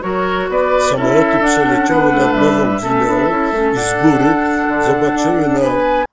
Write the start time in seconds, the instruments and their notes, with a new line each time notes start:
0.00 bassoon F#3, clarinet F#4, oboe A#4, flute C#5
0.48 bassoon B3, oboe B4, flute D5
0.94 bassoon C#4, clarinet E4, oboe A4, flute E5
1.39 bassoon D4, clarinet D4, flute F#5
1.67 bassoon C#4
1.88 bassoon B3, oboe B4
2.10 bassoon A3
2.32 bassoon G3, flute E5
2.82 bassoon A3, clarinet C#4, oboe A4
3.05 bassoon B3, clarinet D4
3.29 bassoon C#4, clarinet E4
3.52 bassoon A3, clarinet C#4
3.73 bassoon D4, clarinet D4, flute F#5
4.67 bassoon D3
5.14 bassoon D4
5.61 bassoon B3, oboe B4, flute G#5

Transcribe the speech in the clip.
samoloty przeleciały nad Nową Gwineą i z góry zobaczyły na